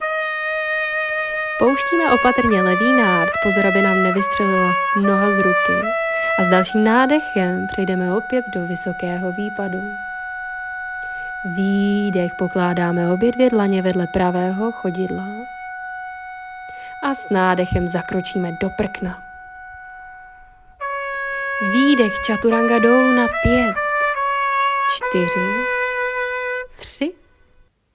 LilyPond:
\new Staff \with { instrumentName = "trumpet" } { \time 4/4 \tempo 4 = 72 dis''2 cis''4 d''4 | e''4 cis''4 d''4 e''4 | fis''1~ | fis''1~ |
fis''1~ | fis''1~ | fis''4 cis''2 d''4 | e''8 d''8 cis''4 b'2 | }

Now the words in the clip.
Pouštíme opatrně levý nárt, pozor, aby nám nevystřelila noha z ruky. A s dalším nádechem přejdeme opět do vysokého výpadu. Výdech pokládáme obě dvě dlaně vedle pravého chodidla. A s nádechem zakročíme do prkna. Výdech čaturanga dolů na pět, čtyři, tři,